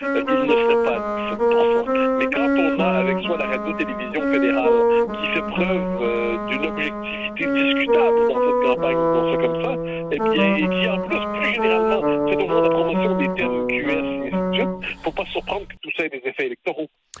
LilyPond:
\new Staff \with { instrumentName = "bassoon" } { \time 4/4 \tempo 4 = 130 cis'8 c'8 ais4 gis4 ais4 | c'4 cis'4 fis4 gis4~ | gis4 cis'4 ais4 gis4 | fis4 gis2. |
cis'4 ais4 b4 e4~ | e2 a8 g8 fis4 | gis4 a4 d4 e4 | fis4 b,4 cis4 fis4 | }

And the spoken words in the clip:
euh, il ne serait pas à 17 Mais quand on a avec soi la radio-télévision fédérale qui fait preuve euh, d'une objectivité discutable dans cette campagne, disons ça comme ça, eh bien, et qui en plus, plus généralement, fait toujours la promotion des thèmes QS et ainsi de suite, faut pas surprendre que tout ça ait des effets électoraux.